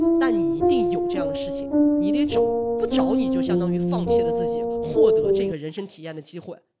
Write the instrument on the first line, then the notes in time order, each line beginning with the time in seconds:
tuba
0.00 E4
0.60 F4
1.14 C#4
1.71 D4
2.31 A#3
2.90 C4
3.47 F3
4.06 A#3
4.94 A3
5.23 G3